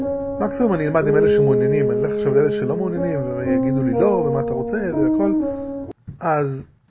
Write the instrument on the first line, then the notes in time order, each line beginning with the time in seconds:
tuba
0.00 C#4
1.01 G#3
2.95 C#4
3.45 C4
3.92 A#3
4.92 D#4
5.39 C#4